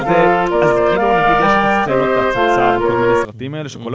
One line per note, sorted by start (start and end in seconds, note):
0.00 0.51 F3
0.00 0.97 F4
0.00 0.50 A4
0.00 0.46 F5
0.50 1.20 A#3
0.50 0.73 A#4
0.50 0.96 D5
0.75 0.98 C5
0.96 1.88 A#4
0.96 1.88 D5
0.96 1.41 F5
1.20 1.40 G#3
1.40 1.86 G3
1.40 1.86 G5
1.86 2.32 C4
1.86 2.34 G4
1.86 2.78 C5
1.86 2.32 D#5
2.33 2.80 A3
2.33 3.25 F4
2.33 2.79 F5
2.78 3.25 A#3
2.78 3.25 A#4
2.78 3.25 C#5